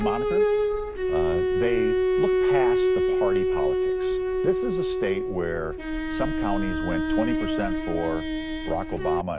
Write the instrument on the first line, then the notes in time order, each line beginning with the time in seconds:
viola
0.00 G#4
0.96 F#4
5.77 D#4
8.97 F#4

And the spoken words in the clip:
moniker. Uh, they look past the party politics. This is a state where some counties went 20% for Barack Obama